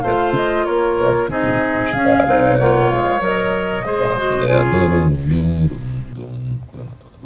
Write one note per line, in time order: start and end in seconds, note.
0.00 0.65 A3
0.00 1.29 F4
0.00 0.66 C5
0.00 0.32 F5
0.35 0.65 D#5
0.65 1.29 A#3
0.65 1.30 A#4
0.65 1.28 C#5
1.29 1.93 C4
1.29 1.93 D#4
1.29 2.57 G#4
1.29 1.92 D#5
1.92 2.25 C#4
1.92 2.27 C#4
1.92 2.56 F5
2.26 2.59 C4
2.26 2.58 D#4
2.58 2.92 A#3
2.58 3.20 F4
2.58 3.85 C#5
2.58 2.90 F#5
2.90 3.20 G#3
2.90 3.22 F5
3.20 3.84 F#3
3.20 3.84 A#4
3.20 4.49 D#5
3.84 4.49 G#3
3.84 4.16 G#4
3.84 4.48 C5
4.17 4.47 F#4
4.47 5.13 C#3
4.47 5.11 F4
4.47 5.11 G#4
4.47 5.13 C#5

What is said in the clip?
testo e ha scritto il riff principale è nata la sua idea da lui.